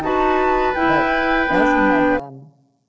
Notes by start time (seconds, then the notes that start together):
0.00 D#4 F#4 B4 A5
0.74 E4 G5
1.47 B3 D4